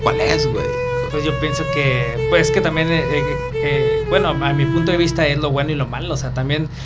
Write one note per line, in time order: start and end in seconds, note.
0.00 0.54 A4
0.56 1.10 B4
1.10 2.15 C#5
2.15 2.69 A4
2.70 3.51 B4
3.52 4.05 A4
4.05 4.30 G#4
4.30 5.38 E4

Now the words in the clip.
¿cuál es, güey? Pues yo pienso que, pues que también, eh, eh, eh, bueno, a mi punto de vista es lo bueno y lo malo, o sea, también